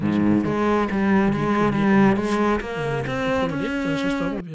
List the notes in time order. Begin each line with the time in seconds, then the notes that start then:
0.00 G#2
0.44 G#3
0.91 G3
1.33 G#3
1.72 G3
2.16 G#3
2.60 A#3
3.06 C4
3.49 C#4